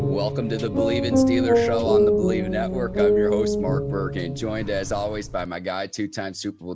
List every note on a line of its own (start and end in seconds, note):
0.00 0.73 C#3
0.73 1.10 C#4
1.11 1.47 C4
1.47 1.84 A#3
1.87 2.20 G#3
2.20 2.94 F#3
2.94 3.67 G#3
3.67 4.41 C#3